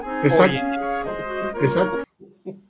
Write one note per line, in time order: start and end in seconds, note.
0.00 0.54 C4
0.00 0.54 D#4
0.00 0.77 G#4
0.00 0.50 G#5
0.53 0.76 C#4
0.53 1.04 C#4
0.53 1.03 F5
0.76 1.25 G#4
0.76 1.05 C#5
1.03 1.53 G#3
1.03 1.53 C5
1.03 1.54 D#5
1.25 1.50 F#4
1.53 2.04 A#3
1.53 1.75 F4
1.53 2.03 A#4
1.53 2.04 C#5
1.75 1.88 D#4
1.93 2.04 C#4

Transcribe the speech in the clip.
Exacto, hoy en día, ¿no? exacto.